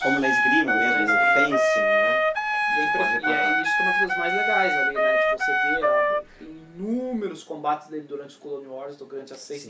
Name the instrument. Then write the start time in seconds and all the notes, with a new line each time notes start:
trumpet
0.00 F#5
0.22 G#5
0.66 F#5
1.07 F5
1.51 D#5
2.34 G#5
3.22 F#5
3.64 G#5
4.08 F#5
4.95 D#5
5.39 F#5
5.81 D5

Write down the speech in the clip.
como na esgrima Como na mesmo, o esgrima. fencing, né? E é, e é isso que é uma das coisas mais legais ali, né? De você ver, a- tem inúmeros combates dele durante os Clone Wars, durante as seis Sim.